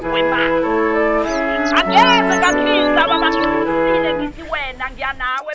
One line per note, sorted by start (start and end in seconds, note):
0.00 0.64 E3
0.00 1.52 E4
0.00 0.61 G#4
0.00 0.63 B4
0.61 1.25 A3
0.61 1.22 A4
0.61 0.93 C#5
0.93 1.23 D5
1.23 1.84 C#3
1.23 1.84 G#4
1.23 2.44 E5
1.52 1.83 D4
1.84 2.45 F#3
1.84 2.43 C#4
1.84 2.76 A4
2.43 3.04 B2
2.43 3.04 D4
2.43 3.03 D5
2.76 3.06 G#4
3.03 3.34 C#3
3.03 4.14 E4
3.03 3.65 A4
3.03 3.63 C#5
3.37 3.66 D3
3.64 4.27 E3
3.64 4.26 G#4
3.64 4.24 B4
4.14 4.29 D4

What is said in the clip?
wemali. Angeze ngakulisa baba ngiqinisile ngithi wena ngiyanawe